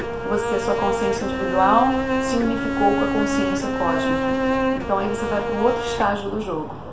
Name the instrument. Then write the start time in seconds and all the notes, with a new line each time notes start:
cello
0.00 A#3
1.20 C4
2.42 C#4
3.61 C4
4.81 A#3